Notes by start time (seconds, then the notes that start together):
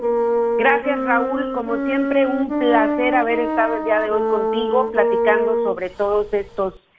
0.00 A#3
0.81 C4
1.64 C#4
2.47 D4
3.27 D#4
4.09 A3
4.93 A#3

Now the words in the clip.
Gracias Raúl, como siempre un placer haber estado el día de hoy contigo platicando sobre todos estos